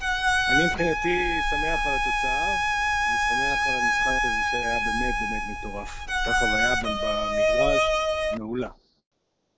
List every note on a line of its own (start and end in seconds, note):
0.00 0.76 F#5
0.78 6.07 G#5
6.07 6.83 F#5
6.84 8.35 D#5